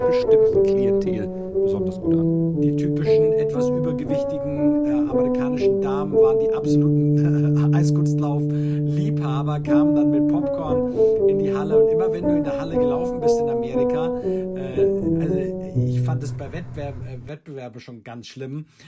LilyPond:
\new Staff \with { instrumentName = "tuba" } { \time 4/4 \tempo 4 = 118 b8 a8 g4 fis4 g8 fis8 | e4 d4 a4 b4 | cis'4 d'4 b4 g4 | a4 d2.~ |
d2. d'4~ | d'8 cis'8 b8 a8 g4 a4 | d'8 cis'8 b4 ais4 b4 | fis4 g8 e8 fis4 b,4 | }